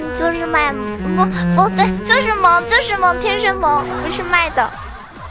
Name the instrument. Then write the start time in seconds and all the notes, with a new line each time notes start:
cello
0.00 B3
0.32 A#3
0.68 G#3
0.99 F#3
1.32 F3
1.66 F#3
1.98 G#3
2.30 A#3
2.94 B3
3.63 B2